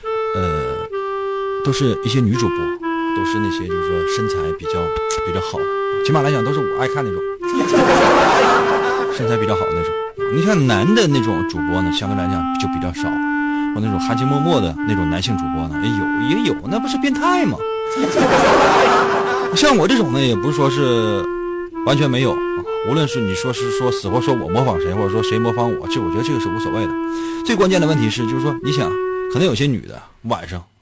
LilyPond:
\new Staff \with { instrumentName = "clarinet" } { \time 4/4 \tempo 4 = 65 a'4 g'4. f'8 e'4 | g'4 a'4 g'2 | f'4 g'4 a'4 g'8 f'8 | e'8 d'8 c'4 d'4 c'4 |
d'8 c'8 d'4 c'8 d'8 a'4 | g'4. e'8 f'4. e'8 | f'8 a'8 ais'8 g'8 e'8 a'16 g'16 fis'4 | e'2 d'8 e'8 fis'4 | }